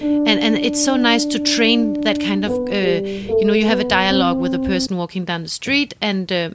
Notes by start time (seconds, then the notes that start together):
0.00 D4
2.46 B3
2.81 G3
3.28 A3
3.67 B3
4.09 C4